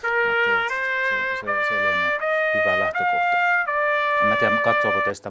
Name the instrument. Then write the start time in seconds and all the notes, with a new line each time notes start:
trumpet
0.03 A#4
0.70 C5
1.46 D5
2.20 D#5
2.94 F5
3.66 D5